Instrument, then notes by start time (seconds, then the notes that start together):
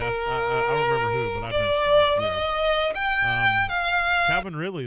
violin
0.00 A#4
1.51 D5
2.19 D#5
2.95 G5
3.68 F5